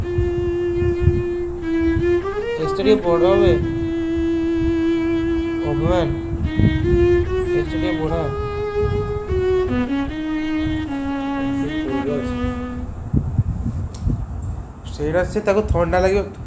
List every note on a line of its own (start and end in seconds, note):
0.03 1.62 F4
1.62 2.00 E4
2.00 2.21 F4
2.23 2.32 G4
2.32 2.42 G#4
2.42 2.61 A#4
2.61 2.79 G4
2.79 2.99 C4
3.04 3.61 F4
3.61 6.43 E4
6.45 6.83 D#4
6.83 7.24 F4
7.26 7.45 F#4
7.45 7.65 F4
7.65 8.05 D#4
8.08 9.28 G#4
9.28 9.68 F#4
9.68 9.87 B3
9.87 10.07 C#4
10.09 10.87 D#4
10.87 11.67 C#4
11.67 11.87 D#4
11.89 12.07 C#4
12.07 12.87 B3